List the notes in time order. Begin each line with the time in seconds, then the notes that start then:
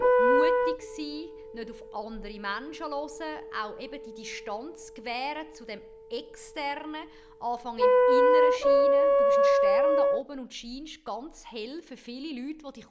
0.00 B4
0.79 A4
7.78 B4
8.61 C#5